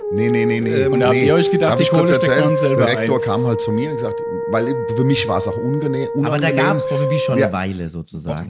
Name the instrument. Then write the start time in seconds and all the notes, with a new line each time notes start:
horn
0.00 G#4
0.61 G4
1.72 C5
2.91 A#4
6.39 C5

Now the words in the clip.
Nee, nee, nee, nee. Ähm, und da habt ihr euch gedacht, Darf die Kohle steckt man selber Der Rektor ein. kam halt zu mir und gesagt, weil für mich war es auch unangenehm. Aber da gab es Bobby B schon Ja. eine Weile sozusagen.